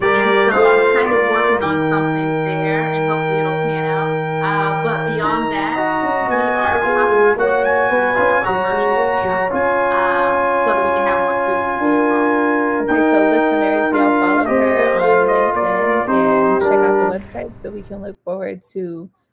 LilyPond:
<<
  \new Staff \with { instrumentName = "trumpet" } { \time 4/4 \tempo 4 = 112 d''4 f''4 d''4 g''4~ | g''1~ | g''4.~ g''16 ais''2 gis''16~ | gis''4.~ gis''16 fis''8 gis''4. ais''16~ |
ais''4.~ ais''16 gis''2~ gis''16~ | gis''1 | g''2 f''4 dis''4 | f''8 dis''8 d''4 c''4 ais'4 | }
  \new Staff \with { instrumentName = "horn" } { \time 4/4 ais'4 c''4 ais'2~ | ais'1~ | ais'2~ ais'8. dis''4~ dis''16~ | dis''8. gis'4 cis''4 b'4 cis''16~ |
cis''1~ | cis''2 ais'2~ | ais'2. c''4~ | c''4 ais'4 g'2 | }
  \new Staff \with { instrumentName = "trombone" } { \time 4/4 g'4 f'2 dis'4~ | dis'1~ | dis'2~ dis'8. fis'4~ fis'16~ | fis'8. f'4 fis'4. f'8 fis'16~ |
fis'4.~ fis'16 f'2~ f'16~ | f'1 | dis'2 f'4 g'4 | f'2 dis'4 d'4 | }
  \new Staff \with { instrumentName = "tuba" } { \time 4/4 g4 a4 ais4 dis4~ | dis1~ | dis4.~ dis16 dis'4. cis'8 b16~ | b8 ais16 b8 gis8 ais4 b8 cis'8 fis16~ |
fis16 gis8 ais8 fis8 cis'2~ cis'16~ | cis'2 d'2 | dis'2 d'4 c'8 ais8 | a4 ais4 c'4 g4 | }
>>